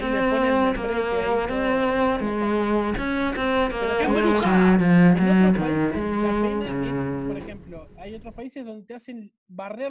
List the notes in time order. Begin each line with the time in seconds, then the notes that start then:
0.00 C4
0.75 A#3
1.48 C4
2.20 G#3
2.97 C#4
3.35 C4
3.70 A#3
4.06 G#3
4.43 F#3
4.79 F3
5.18 F#3
5.57 D#3
5.94 G#3
6.65 C#3